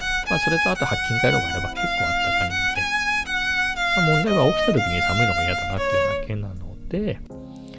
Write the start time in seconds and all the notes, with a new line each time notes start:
0.00 F#5
0.26 G#5
0.75 F#5
1.75 F5
2.50 F#5
2.75 G#5
3.25 F#5
3.75 F5
4.26 D#5
4.76 F5
5.77 C#5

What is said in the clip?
まあそれとあと白金回路があれば結構あったかいんで、まあ問題は起きた時に寒いのが嫌だなっていうだけなので、